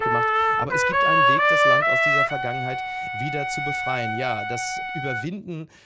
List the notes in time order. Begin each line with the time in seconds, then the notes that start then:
0.00 A4
0.70 B4
0.92 C#5
1.38 D5
1.81 E5
2.29 F#5